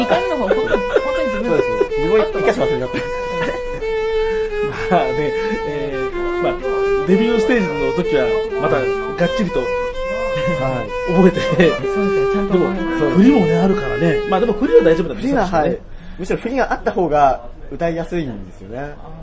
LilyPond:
\new Staff \with { instrumentName = "violin" } { \time 4/4 \tempo 4 = 127 b'4 a'8 b'8 c''4 b'4 | a'4 g'8 a'8 b'2 | a'4. gis'8 a'2~ | a'8 g'8 f'4 g'4 a'4 |
ais'4 a'4 g'4. c''8 | b'4 c''2 b'4 | c''8 d''8 g'4. f'8 e'4 | a'4 gis'2 e'4 | }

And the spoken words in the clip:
2回目の方、本当に本当に自分そうですよ。自分一箇所忘れちゃって。まあね、えー、まあ、デビューステージの時は、また、がっちりとはい。覚えて、そうですね、ちゃんと覚え、そう振りもね、あるからね。まあでも振りは大丈夫だね。振りが、さっきねはい。むしろ振りがあった方が歌いやすいんですよね。